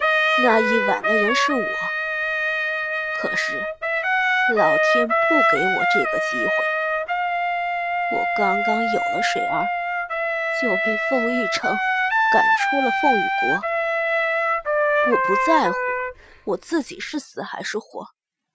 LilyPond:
\new Staff \with { instrumentName = "trumpet" } { \time 4/4 \tempo 4 = 119 dis''4 b'4 dis''8 cis''8 dis''4~ | dis''2.~ dis''8 e''8 | fis''4 dis''4 e''4 fis''8 f''8 | dis''2 f''2~ |
f''1 | e''2. fis''4 | a''4 g''2 e''4~ | e''4 d''4 c''4 b'4 | }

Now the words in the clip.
那一晚的人是我。可是。老天不给我这个机会。我刚刚有了水儿，就被凤玉城赶出了凤羽国。我不在乎我自己是死还是活，